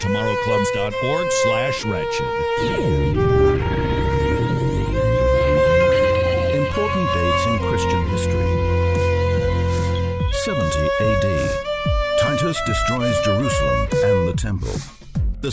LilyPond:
\new Staff \with { instrumentName = "violin" } { \time 4/4 \tempo 4 = 134 b'2 c''2 | ais'2. g'4 | ais'2. c''4~ | c''2. cis''4~ |
cis''4 ais'4 b'2~ | b'2. cis''4~ | cis''2 d''2 | e''4 d''4 cis''4 b'4 | }